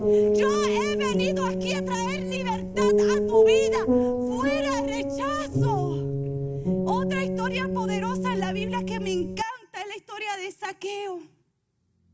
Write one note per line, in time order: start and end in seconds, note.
0.00 1.11 G#3
1.11 2.75 F#3
2.75 3.31 G#3
3.31 3.86 A3
3.86 4.42 B3
4.42 5.53 C#4
5.55 6.65 C#3
6.65 9.42 F#3